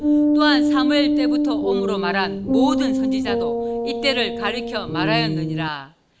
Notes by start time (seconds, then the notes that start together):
0.00 D4
1.61 G3
2.47 C4
3.25 A#3
4.88 D#3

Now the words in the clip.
또한 사무엘 때부터 옴으로 말한 모든 선지자도 이때를 가리켜 말하였느니라.